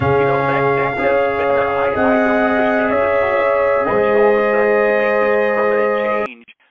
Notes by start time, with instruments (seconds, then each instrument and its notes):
0.00 tuba C#3, trombone C#4, horn G#4, trumpet F5
0.97 tuba C#4, trombone G#4, horn C#5
1.94 tuba C4, horn D#5, trumpet F#5
2.90 tuba C#4, horn C#5, trumpet E5
3.85 tuba G#3, horn C5, trumpet D#5